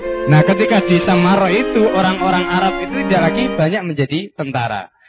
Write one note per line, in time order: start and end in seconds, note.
0.00 0.72 A3
0.00 1.44 F4
0.00 0.71 C5
0.00 1.07 C5
0.71 1.42 A#3
0.71 1.43 D5
1.07 1.44 A#4
1.42 2.15 C4
1.42 2.16 D#4
1.42 1.80 G#4
1.42 2.15 D#5
1.84 2.15 F#4
2.15 2.88 C#4
2.15 3.62 C#4
2.15 2.87 F4
2.15 2.89 F5
2.87 3.61 G3
2.87 3.60 A#4
2.87 3.62 D#5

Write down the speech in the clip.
Nah ketika di Samaro itu orang-orang Arab itu tidak lagi banyak menjadi tentara.